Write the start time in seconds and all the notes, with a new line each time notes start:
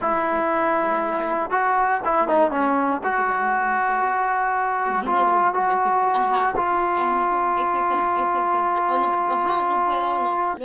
0.01 E4
1.50 F#4
2.04 E4
2.28 D#4
2.50 C#4
3.03 F#4
5.06 F4
5.53 F#4
6.56 F4